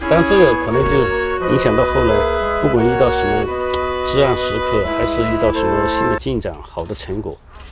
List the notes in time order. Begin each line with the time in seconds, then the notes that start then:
0.00 C#4 E4 G#4 C#5
0.35 B3
0.68 A#3 F#4 C#5
1.40 F3 B4 D#5
1.72 B3
2.04 A#3 G#4 E5
2.40 G#3
2.74 A#3 F#4 C#5 F#5
3.46 B3 B4 D#5
4.82 G#3 E4 E5
5.53 A3 A4 C5